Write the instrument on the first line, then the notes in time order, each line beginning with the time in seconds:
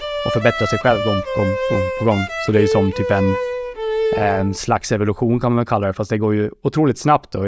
violin
0.00 D5
0.41 E5
0.84 D5
1.24 C5
2.10 F5
2.29 E5
2.52 A4
2.91 B4
3.74 A4